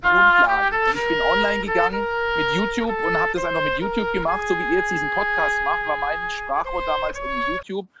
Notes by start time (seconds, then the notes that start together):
0.02 F4
0.47 G4
0.71 A4
0.94 A#4
1.66 A4
1.92 A#4
2.88 A4
3.36 C5
3.81 A#4
4.27 G#4
6.65 C5
7.14 C#5